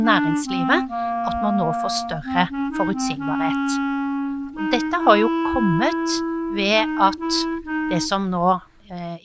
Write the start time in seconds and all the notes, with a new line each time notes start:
0.00 D4
0.43 C4
0.87 A#3
2.23 C4
2.49 C#4
2.70 D#4
2.92 C4
3.16 C#4
4.53 D#4
4.94 E4
6.70 D#4
7.17 E4
7.62 D#4